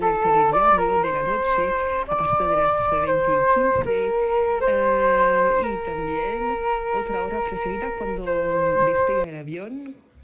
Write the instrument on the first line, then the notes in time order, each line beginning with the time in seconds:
flute
0.01 A4
0.52 D5
0.77 A#4
1.03 C5
2.07 D5
3.06 C5
3.85 A#4
4.61 C5
5.63 A#4
8.25 C5